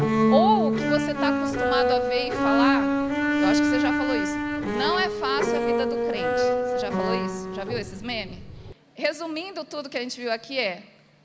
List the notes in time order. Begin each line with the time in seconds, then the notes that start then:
0.00 A3
0.79 D4
1.15 C#4
1.55 B3
2.34 C#4
3.09 D4
4.64 G#3
5.43 A#3
6.17 B3
6.91 F#3